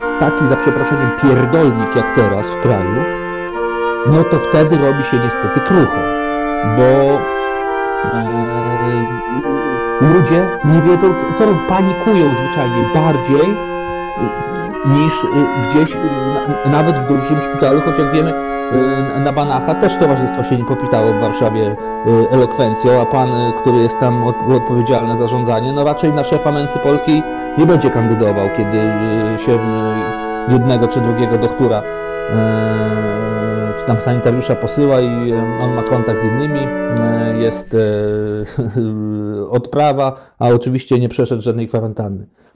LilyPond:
<<
  \new Staff \with { instrumentName = "flute" } { \time 4/4 \tempo 4 = 51 ais'4 c''2 d''4 | g''4 f''4 g''4 a''4 | g''2 a''4. gis''8~ | gis''8 ais''4 gis''8 fis''8 f''4.~ |
f''8 fis''4 gis''4 a''4.~ | a''2 fis''2 | e''4 fis''2 e''4~ | e''2 cis''4 d''4 | }
  \new Staff \with { instrumentName = "oboe" } { \time 4/4 f'4. g'8 a'4 ais'8 c''8 | d''2 c''8 ais'8 a'4 | d''4 c''2.~ | c''8 dis''8 f''8 dis''8 c''8 cis''8 d''8 cis''8~ |
cis''8 a'4 b'4 cis''4.~ | cis''2 b'4. a'8 | gis'4 cis''4 b'2~ | b'2 a'2 | }
  \new Staff \with { instrumentName = "clarinet" } { \time 4/4 d'4 c'4 f'2 | ais'4 a'4 g'4 f'4~ | f'4 e'4 f'2 | gis'8 fis'4 gis'2~ gis'8~ |
gis'8 cis'4 d'4 e'4.~ | e'2. dis'4 | e'2 dis'4 gis'4~ | gis'2 e'4 d'4 | }
  \new Staff \with { instrumentName = "bassoon" } { \time 4/4 ais4 a4 f4 ais4~ | ais8 c'8 d'4 e'4 f'4 | ais4 c'4 f2 | f'8 dis'8 cis'8 c'8 gis8 cis'4.~ |
cis'8 fis4 b4 a4.~ | a2 b4 b,4 | e4 a4 b4 e4~ | e2 a4 fis4 | }
>>